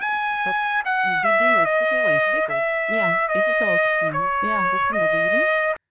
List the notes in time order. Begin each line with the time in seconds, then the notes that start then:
0.00 G#5
0.85 F#5
1.24 E5
1.65 D#5
2.49 E5
3.28 D#5
4.12 C#5
4.92 D#5